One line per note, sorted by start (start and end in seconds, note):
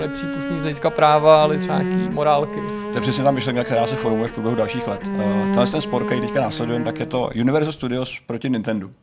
0.00 0.71 C#4
0.71 1.41 A#3
1.41 2.11 F#3
2.11 3.54 G#3
3.55 4.26 A3
4.29 5.00 A#3
5.02 5.70 G3
5.70 6.42 G#3
6.42 7.14 D#3